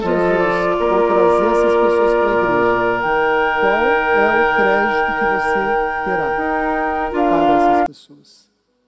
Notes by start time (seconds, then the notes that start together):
0.00 F3 F4 A4 D#5
0.38 D5
0.78 A#3 A#4
2.29 A#2
3.00 D#3 D#4 G5
6.36 D#4
7.10 D4 F4 F5